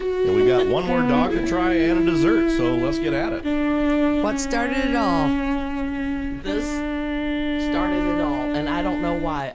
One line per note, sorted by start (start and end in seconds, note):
0.00 0.83 F#4
0.86 1.29 B3
1.29 3.43 E4
3.43 4.27 D4
4.27 6.42 C#4
6.46 9.40 D4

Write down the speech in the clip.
And we got one more dog to try and a dessert, so let's get at it. What started it all? This started it all, and I don't know why.